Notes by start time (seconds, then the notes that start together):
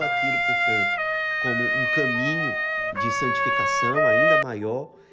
0.00 F5
0.97 D#5
2.95 C#5
3.94 D#5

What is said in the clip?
aquilo, portanto, como um caminho de santificação ainda maior